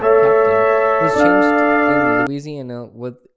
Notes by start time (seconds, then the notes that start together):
0.00 A3 A4 C#5 E5
1.14 D4 D5 F5